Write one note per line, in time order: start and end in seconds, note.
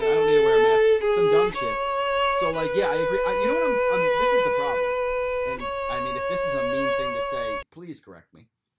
0.00 1.01 A4
1.01 1.52 G#4
1.54 2.53 C#5
2.53 5.58 B4
5.60 7.63 C#5